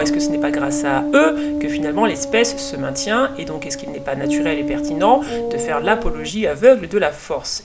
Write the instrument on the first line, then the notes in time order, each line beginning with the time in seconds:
tuba
0.00 D4
2.11 C#4
4.20 D4
5.27 A#3